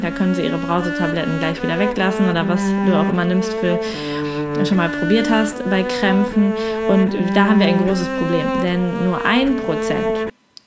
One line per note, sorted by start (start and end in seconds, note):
0.00 0.79 C#4
0.79 1.16 D4
1.16 1.55 C#4
1.58 1.96 B3
1.96 2.35 A3
2.38 3.14 G3
3.14 3.93 A3
3.93 4.72 D3
4.74 5.52 D4
5.52 6.31 B3
6.31 7.07 A3
7.07 7.86 G3
7.91 8.68 C4
8.68 9.47 A#3
9.48 10.27 A3